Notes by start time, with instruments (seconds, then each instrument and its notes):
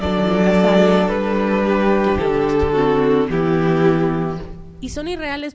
0.00 cello F#3, viola D4, violin A4 D5
1.08 cello G3, violin B4
1.63 violin G4
2.18 cello D3, violin A4
2.72 viola C4, violin F#4
3.28 cello E3, viola B3, violin E4 G4